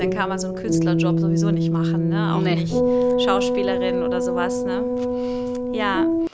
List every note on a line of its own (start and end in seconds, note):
0.00 0.65 F#3
0.65 2.69 E3
2.71 5.94 B3
5.94 6.27 E4